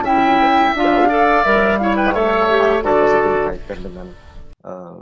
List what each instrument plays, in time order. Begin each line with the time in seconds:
0.00 bassoon C#4, clarinet E4, oboe E5, flute G5
0.74 bassoon D4, clarinet F4, flute F5
1.08 clarinet A4, oboe D5
1.43 bassoon G3, clarinet A#4, flute E5
1.77 clarinet E4, oboe C#5, flute F5
1.96 oboe B4, flute G5
2.13 bassoon A3, clarinet A4, oboe C#5, flute E5
2.49 clarinet G4
2.82 bassoon D3, clarinet F#4, oboe A4, flute D5